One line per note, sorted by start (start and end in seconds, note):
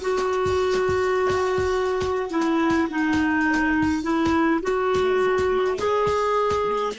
0.00 2.30 F#4
2.30 2.87 E4
2.90 4.02 D#4
4.02 4.60 E4
4.62 5.77 F#4
5.77 6.92 G#4